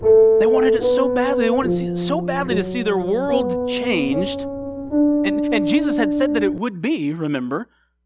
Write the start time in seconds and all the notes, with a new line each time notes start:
0.01 A3
0.80 B3
1.63 F3
2.48 F#3
3.28 B3
4.11 C#4
4.91 D4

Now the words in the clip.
They wanted it so badly. They wanted see, so badly to see their world changed and, and Jesus had said that it would be, remember.